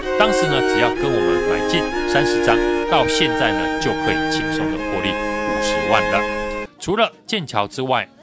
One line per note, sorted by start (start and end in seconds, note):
0.00 0.95 D#4
0.00 0.95 F#4
0.00 0.48 C5
0.00 0.95 F#5
0.48 0.95 A#4
0.95 1.93 C4
0.95 1.43 F4
0.95 1.91 G#4
0.95 2.85 G#5
1.45 1.91 D#4
1.91 2.86 D4
1.91 2.86 F4
1.91 4.76 A#4
2.86 3.80 D#4
2.86 6.66 D#4
2.86 4.77 G5
3.80 4.75 D#3
4.76 6.66 G#3
4.76 6.66 C5
4.76 6.66 G#5